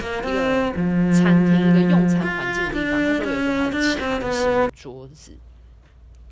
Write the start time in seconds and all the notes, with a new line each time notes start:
0.00 A#3
0.23 C4
0.76 F3
2.22 F4
2.72 D4
3.24 C#4
3.72 D4
3.99 C4
4.21 B3